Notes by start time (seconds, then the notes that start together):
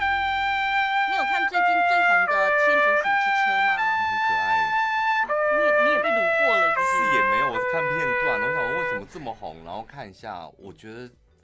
0.00 G5
1.53 F5
2.27 D5
3.03 G5
3.77 A5
5.28 D5
6.03 E5
6.76 C5
7.53 B4